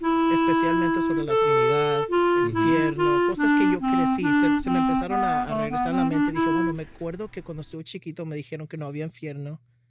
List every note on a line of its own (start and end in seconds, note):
0.00 1.26 E4
1.26 2.08 A4
2.08 2.50 F4
2.51 2.93 E4
2.95 3.35 F4
3.35 3.77 D4
3.79 4.20 C4
4.20 4.62 D4
4.62 5.04 C4
5.07 5.47 B3
5.47 5.68 A3
5.68 5.89 B3
5.89 6.10 C4
6.10 6.31 D4
6.32 6.74 E4